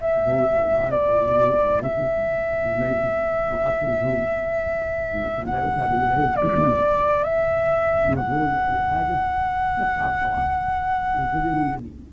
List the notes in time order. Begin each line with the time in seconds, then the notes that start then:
0.00 E5
0.90 D5
1.82 E5
5.45 F#5
6.36 D5
7.23 E5
8.15 F#5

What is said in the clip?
بول أو غائط أو وضوء أو غسل من بيته أو أكل شرب إذا كان لا يتابع إليه. لا أما الخروج لحاجة يقطع الطواف يبتدي من جديد.